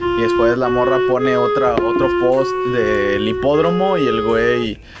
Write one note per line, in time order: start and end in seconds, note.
0.00 0.57 F4
0.61 1.15 F#4
1.15 1.73 G#4
1.75 2.33 F4
2.33 3.49 F#4
3.50 4.67 G#4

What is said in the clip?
Y después la morra pone otra, otro post del hipódromo y el güey